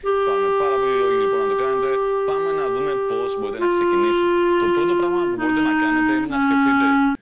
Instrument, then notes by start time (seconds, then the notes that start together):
clarinet
0.02 G4
3.58 F4
5.37 D#4
6.28 C#4